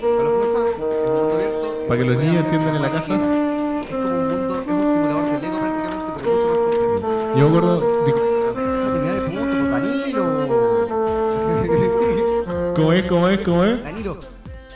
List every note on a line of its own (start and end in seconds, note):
0.00 0.77 A#3
0.77 2.30 D#3
2.30 3.06 D#4
3.06 3.84 D4
3.90 4.65 C4
4.65 5.40 D4
5.40 6.18 D#4
6.23 7.00 A#3
7.00 7.78 A3
7.79 8.53 A#3
8.53 9.31 C4
9.32 10.10 C#4
10.11 10.48 C4
10.48 10.87 A#3
10.88 11.66 A3
11.66 12.44 A#3
12.45 13.23 F3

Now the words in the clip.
Para los que no saben, es un mundo abierto. Para que los niños entiendan en la casa. quieras. es como un mundo, es un simulador de Lego prácticamente, pero mucho más complejo. Yo me acuerdo. dijo, Deja terminar el punto, pues Danilo. ¿Cómo es? ¿Cómo es? ¿Cómo es? Danilo.